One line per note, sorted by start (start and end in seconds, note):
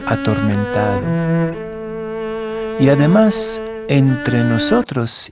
0.00 0.51 C#4
0.52 1.02 B3
1.02 1.53 E3
1.53 4.07 A3
4.07 4.83 D4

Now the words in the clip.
atormentado. Y además entre nosotros